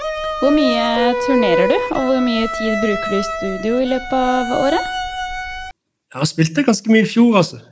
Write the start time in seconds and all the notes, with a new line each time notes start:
0.00 D#5
0.96 B4
1.94 E5
3.83 F#5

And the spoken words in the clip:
Hvor mye turnerer du, og hvor mye tid bruker du i studio i løpet av året? Jeg har spilt det ganske mye i fjor, altså.